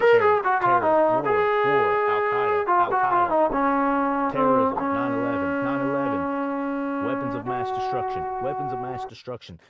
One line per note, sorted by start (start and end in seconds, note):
0.00 0.20 A#4
0.20 0.41 G#4
0.43 0.61 F#4
0.61 0.82 F4
0.82 1.23 D#4
1.25 2.67 G#4
2.67 2.87 F4
2.91 3.11 F#4
3.11 3.29 F4
3.29 3.50 D#4
3.52 4.34 C#4
4.34 4.75 C4
4.78 7.45 C#4
7.45 9.09 F#4